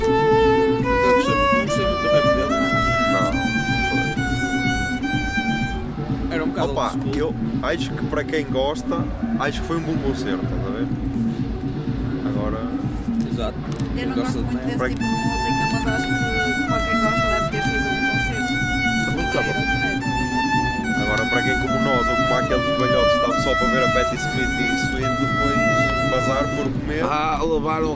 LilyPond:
\new Staff \with { instrumentName = "violin" } { \time 4/4 \tempo 4 = 72 a'4 b'8 cis''8 d''4 e''4 | g''4 fis''4 g''4 fis''4~ | fis''1~ | fis''1~ |
fis''2 a''4 fis''4 | e''4 g''4 fis''4 g''4 | a''4 fis''4 e''4 d''4 | e''4 fis''4 e''2 | }